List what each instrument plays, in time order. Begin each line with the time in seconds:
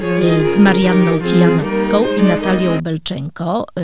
0.00 cello F3, viola F4, violin G#4 C#5
0.21 cello D#3, violin D#5
0.42 cello C#3, violin A#4
0.81 cello D#3, viola D#4, violin G4
1.19 cello F3, viola C4, violin F4 G#4
1.60 cello G3, viola A#3, violin D#4 A#4
2.01 viola G#3, cello G#3, violin C5
2.18 violin D5
2.40 cello G3, viola A#3, violin D#5
2.60 cello G#3, viola C4